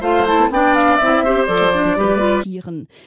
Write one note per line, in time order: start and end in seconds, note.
0.00 0.49 A3
0.00 0.25 F4
0.00 0.48 C5
0.00 0.26 F5
0.26 0.50 E4
0.26 0.51 A5
0.49 0.98 B3
0.49 1.00 D4
0.49 1.24 D5
0.49 0.75 G5
0.75 0.96 F5
0.96 1.48 C4
0.96 1.25 E4
0.96 1.44 E5
1.24 1.47 G4
1.24 1.96 C5
1.45 1.96 F3
1.45 1.72 A4
1.45 2.42 D5
1.73 1.97 D4
1.96 2.44 G3
1.96 2.18 G4
1.96 2.44 B4
2.18 2.42 F4